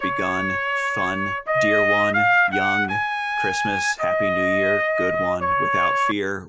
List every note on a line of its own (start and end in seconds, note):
0.00 1.45 C#5
1.46 2.13 D#5
2.13 2.49 F5
2.51 2.88 F#5
2.88 3.97 G#5
3.98 5.40 D#5
5.40 6.12 C#5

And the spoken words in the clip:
begun, fun, dear one, young, Christmas, Happy New Year, good one, without fear,